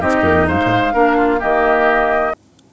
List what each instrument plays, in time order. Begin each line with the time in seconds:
0.00 bassoon C4, clarinet D#4, oboe G4, flute D#5
0.22 bassoon A#3
0.47 bassoon G#3, oboe C5, flute F5
0.92 bassoon A#3, clarinet D4, oboe A#4
1.16 oboe F4
1.39 bassoon D#3, clarinet A#3, oboe G4, flute D#5